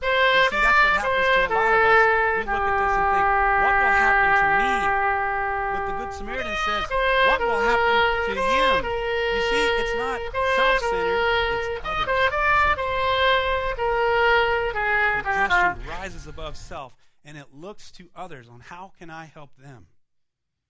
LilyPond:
\new Staff \with { instrumentName = "oboe" } { \time 4/4 \tempo 4 = 122 c''4 d''4 c''4 a'4~ | a'4 g'2.~ | g'1~ | g'4 dis''4 c''4 ais'4~ |
ais'4 c''4 ais'2~ | ais'4 c''4 ais'2 | dis''8 c''8 d''4 c''2 | ais'2 gis'4 g'8 f'8 | }